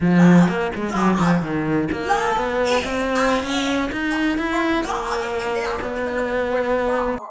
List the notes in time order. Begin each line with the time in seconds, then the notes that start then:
0.01 F3
0.48 A#3
0.75 G#3
0.94 F#3
1.19 F3
1.41 D#3
1.91 A#3
2.36 B3
2.83 C4
3.43 C#4
3.91 D#4
4.38 E4
4.84 A#3
5.81 B3